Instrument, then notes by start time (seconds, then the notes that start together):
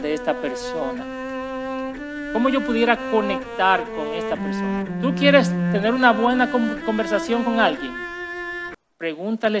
cello
0.00 B3
0.98 C4
1.97 D4
2.95 C4
3.42 A#3
3.86 A3
4.37 G3
4.87 F3
5.83 C4
6.30 D4
6.80 E4
7.26 C4
7.76 F4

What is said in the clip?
de esta persona? ¿Cómo yo pudiera conectar con esta persona? ¿Tú quieres tener una buena conversación con alguien? Pregúntale